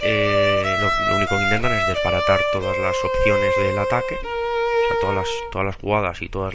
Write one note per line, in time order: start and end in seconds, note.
0.00 0.63 D5
0.63 1.27 E5
1.27 1.59 F5
1.62 1.94 E5
1.94 2.59 D5
2.61 4.23 C5
4.23 5.53 A#4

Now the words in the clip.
eh, lo, lo único que intentan es desbaratar todas las opciones del ataque, o sea, todas las, todas las jugadas y todas